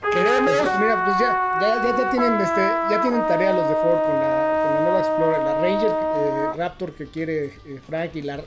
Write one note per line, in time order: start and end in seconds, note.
0.03 0.64 G#4
0.64 2.17 F#4
2.17 3.11 E4
3.12 6.55 D#4